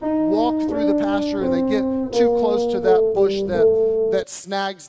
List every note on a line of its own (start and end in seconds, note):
0.01 0.70 D#4
0.70 1.41 D4
1.41 2.12 C4
2.12 2.82 A#3
2.82 3.14 A3
3.14 3.49 G3
3.54 4.23 A3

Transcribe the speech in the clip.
walk through the pasture and they get too close to that bush that, that snags